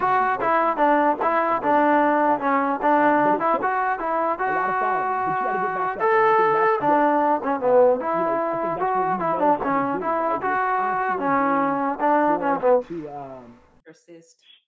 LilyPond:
\new Staff \with { instrumentName = "trombone" } { \time 4/4 \tempo 4 = 150 fis'4 e'4 d'4 e'4 | d'2 cis'4 d'4~ | d'8 e'8 fis'4 e'4 fis'4~ | fis'2. a'4~ |
a'4 d'4. cis'8 b4 | e'2 fis'4 e'8 d'8 | cis'4 e'4 fis'2 | cis'2 d'4 cis'8 b8 | }